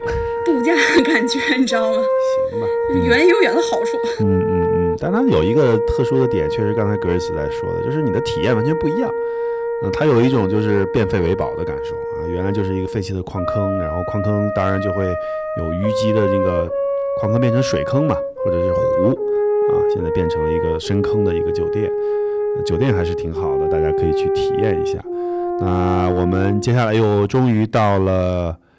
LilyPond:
\new Staff \with { instrumentName = "horn" } { \time 4/4 \tempo 4 = 72 ais'2 c''4 ais'4~ | ais'4 a'4 ais'2~ | ais'1~ | ais'1 |
dis''2. c''4 | cis''2 c''4 gis'4 | ais'4 gis'2. | g'2 f'2 | }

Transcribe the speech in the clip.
度假的感觉，你知道吗？行吧，远有远的好处。嗯嗯嗯，但它有一个特殊的点，确实刚才格瑞斯在说的，就是你的体验完全不一样。嗯，它有一种就是变废为宝的感受啊，原来就是一个废弃的矿坑，然后矿坑当然就会有淤积的那个矿坑变成水坑嘛，或者是湖啊，现在变成了一个深坑的一个酒店。酒店还是挺好的，大家可以去体验一下。那我们接下来又终于到了。